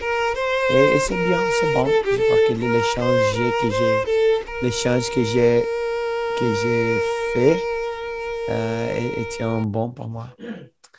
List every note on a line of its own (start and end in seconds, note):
0.00 0.34 A#4
0.34 1.08 C5
1.10 1.84 A#4
1.85 2.03 A4
2.04 2.17 G4
2.17 2.54 A4
2.61 2.98 A#4
3.00 3.33 C5
3.33 3.70 A#4
3.70 4.05 C5
4.05 4.42 A4
4.46 9.64 A#4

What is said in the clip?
Et, et c'est bien, c'est bon. Je crois que l'échange que j'ai, l'échange que j'ai, que j'ai fait euh, était bon pour moi.